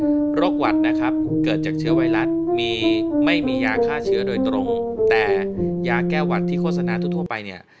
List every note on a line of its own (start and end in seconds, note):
0.00 0.62 D4
0.63 1.25 D#4
1.27 1.86 D#3
1.86 2.46 E4
2.46 2.77 F4
2.81 3.10 E4
3.10 3.41 D4
3.42 3.73 C4
3.74 4.04 A#3
4.04 4.35 G3
4.35 4.65 C4
4.65 4.96 A#3
4.97 5.25 A3
5.25 5.56 G3
5.57 7.26 F3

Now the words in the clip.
โรคหวัดนะครับเกิดจากเชื้อไวรัสมีไม่มียาฆ่าเชื้อโดยตรงแต่ยาแก้หวัดที่โฆษณาทั่วๆไปเนี่ย